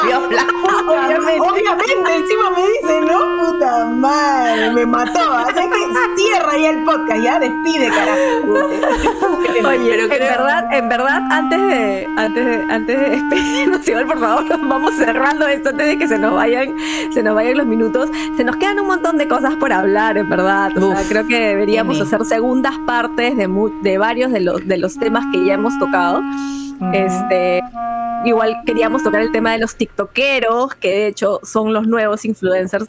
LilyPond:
\new Staff \with { instrumentName = "clarinet" } { \time 4/4 \tempo 4 = 65 f'2 fis'4 f'4 | dis'2 f'4 dis'4~ | dis'2 f'4 ais4 | c'4 dis'4 d'4 dis'4~ |
dis'4 d'4 dis'2~ | dis'1~ | dis'2. cis'4~ | cis'4 b4 ais4 dis'4 | }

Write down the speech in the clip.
volvió flaca. Puta, obviamente. encima me dice, no, puta madre, me mató. O sea que cierra ya el podcast, ya despide, carajo. Oye, Pero en creo- verdad, en verdad, antes de, antes de, antes de despedirnos, igual, por favor, vamos cerrando esto antes de que se nos vayan, se nos vayan los minutos. Se nos quedan un montón de cosas por hablar, en verdad. O sea, Uf, creo que deberíamos hacer segundas partes de, mu- de varios de los, de los temas que ya hemos tocado. Este. Igual queríamos tocar el tema de los tiktokeros, que de hecho son los nuevos influencers